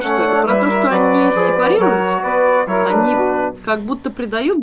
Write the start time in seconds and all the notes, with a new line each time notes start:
0.00 A3 C#4 C#5 F#5
0.24 D4
0.44 G3 E4 B4 E5
0.67 A#4
0.90 F#3 F#4 B4 D5
1.34 F3 G#4
1.56 B3
1.74 F#3 A#4 C#5
1.81 F#4
2.21 B3 B4 D5
2.66 F#3 E4 A#4 C#5
2.88 D4 B4
3.11 B2 F#4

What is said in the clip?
что? Это про то, что они сепарируются, они как будто предают